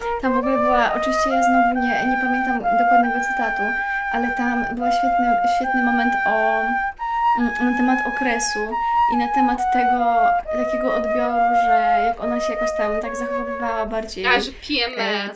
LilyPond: \new Staff \with { instrumentName = "flute" } { \time 4/4 \tempo 4 = 138 ais'8 c''8 d''4 dis''4 f''4 | g''2 f''4 g''4~ | g''2. f''4~ | f''4 g''2. |
ais''4 gis''2. | ais''4 gis''4 fis''4 f''4 | dis''2 f''2 | dis''2 cis''2 | }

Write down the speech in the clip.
tam w ogóle była, oczywiście ja znowu nie, nie pamiętam dokładnego cytatu, ale tam był świetny, świetny moment o mm, na temat okresu i na temat tego takiego odbioru, że jak ona się jakoś tam tak zachowywała bardziej A, że e, PMS.